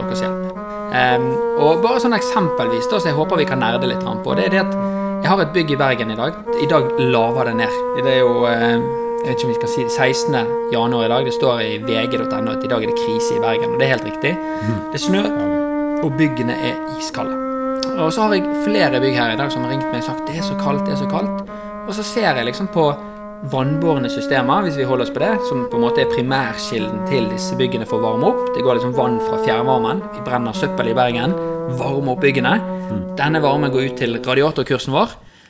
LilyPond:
\new Staff \with { instrumentName = "bassoon" } { \time 4/4 \tempo 4 = 56 fis8 gis8 ais4 b4 fis4 | g4 gis4 ais4 b4 | ais2. c'4 | ais4 dis'4 d'4 dis'4 |
c'4 d'4 dis'4 g4 | gis2 cis'4. b8 | ais8 gis8 fis4 b4 a4 | gis8 fis8 e4 fis4 b,4 | }